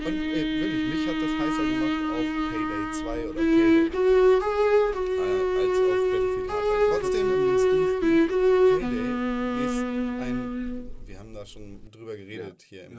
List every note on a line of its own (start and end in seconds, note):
0.00 3.36 D#4
3.37 3.88 E4
3.93 4.41 F#4
4.41 4.93 G#4
4.93 6.48 F#4
6.48 7.00 G#4
7.01 8.01 F#4
8.01 8.27 E4
8.29 8.80 F#4
8.80 10.87 B3